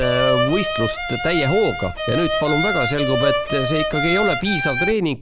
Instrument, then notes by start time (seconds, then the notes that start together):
violin
0.01 D5
0.49 D#5
0.95 F5
1.96 D#5
2.44 F5
2.96 D5
3.46 D#5
3.92 F5
4.44 G5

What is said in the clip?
äh, võistlust täie hooga. Ja nüüd palun väga, selgub, et see ikkagi ei ole piisav treening,